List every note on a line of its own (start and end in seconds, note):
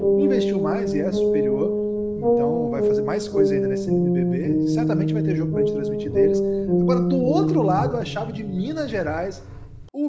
0.00 1.10 G3
1.10 2.21 G#3
2.21 2.75 A#3
2.75 3.31 G#3
3.32 3.86 G3
3.86 4.41 F3
4.44 5.52 D#3
5.52 6.07 G#3
6.13 6.67 G3
6.67 7.22 F3
7.22 7.77 D#3
7.77 8.88 C#3